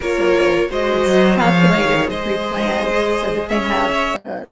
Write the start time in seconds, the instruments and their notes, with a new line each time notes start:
0.00 cello A#3, viola F4, violin A#4 C#5
0.68 cello G#3, viola F#4, violin C5 D#5
1.06 cello F#3
1.37 cello F3, viola G#4, violin C#5 F5
1.75 cello D#3
2.09 cello G#3, violin C5 D#5
3.48 cello C#4, violin C#5 E5